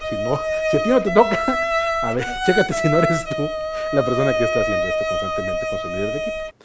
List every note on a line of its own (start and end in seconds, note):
0.00 1.06 D#5
1.06 2.15 E5
2.19 2.71 F#5
2.71 3.25 E5
3.25 6.51 D#5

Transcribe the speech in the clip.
Si, no, si a ti no te toca, a ver, chécate si no eres tú la persona que está haciendo esto constantemente con su líder de equipo.